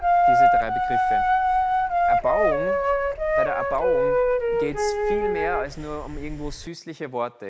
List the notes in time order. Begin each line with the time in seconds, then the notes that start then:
0.00 F5
0.65 F#5
1.89 F5
2.23 D#5
2.51 C#5
3.17 D#5
3.45 C#5
3.80 B4
4.39 A#4
4.73 G#4